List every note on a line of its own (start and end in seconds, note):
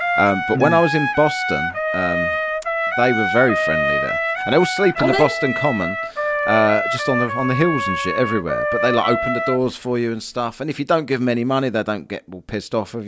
0.00 0.27 F5
0.27 0.56 F#5
0.60 1.14 G#5
1.14 1.72 F#5
1.74 2.61 D#5
2.64 2.91 E5
2.91 3.48 F#5
3.48 4.06 D#5
4.06 4.35 E5
4.35 4.93 F#5
4.95 6.11 E5
6.16 6.68 D5
6.68 6.97 E5
6.98 7.27 D5
7.27 8.44 C#5
8.47 9.02 D5
9.02 9.61 E5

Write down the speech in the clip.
Um, but Mm. when I was in Boston, um, they were very friendly there, and they all sleep in Are the they? Boston Common, uh, just on the on the hills and shit everywhere. But they like open the doors for you and stuff. And if you don't give them any money, they don't get all pissed off of